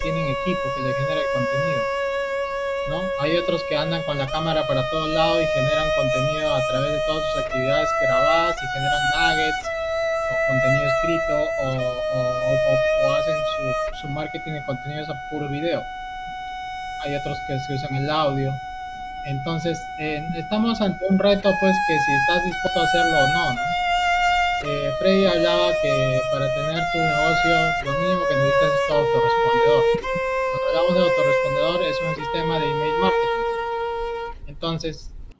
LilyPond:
\new Staff \with { instrumentName = "violin" } { \time 4/4 \tempo 4 = 56 cis''1 | dis''2. e''4 | fis''4 e''2 dis''4~ | dis''4 fis''2.~ |
fis''1 | gis''4 fis''4 f''4 dis''4~ | dis''4 f''4 cis''4 ais'4 | c''2 ais'2 | }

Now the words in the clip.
tienen equipo que le genera el contenido, ¿no? Hay otros que andan con la cámara para todos lados y generan contenido a través de todas sus actividades grabadas y generan nuggets o contenido escrito o, hacen su, su, marketing de contenidos a puro video. Hay otros que, que usan el audio. Entonces, eh, estamos ante un reto, pues, que si estás dispuesto a hacerlo o no, ¿no? Eh, Freddy hablaba que para tener tu negocio, lo mínimo que necesitas es tu autorrespondedor. Cuando hablamos de autorrespondedor, es un sistema de email marketing. Entonces,